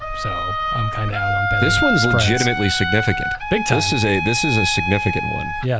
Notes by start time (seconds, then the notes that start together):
0.00 D#5
1.12 F5
2.24 F#5
3.40 G#5